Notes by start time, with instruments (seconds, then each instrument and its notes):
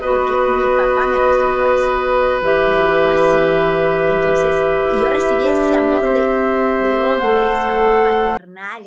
0.00 bassoon B3, clarinet F#4, oboe B4, flute D#5
2.41 bassoon E3, clarinet G4, flute E5
4.83 bassoon E4
5.43 bassoon D4
6.01 bassoon C4, oboe C5
7.19 bassoon A3, clarinet A4, flute F#5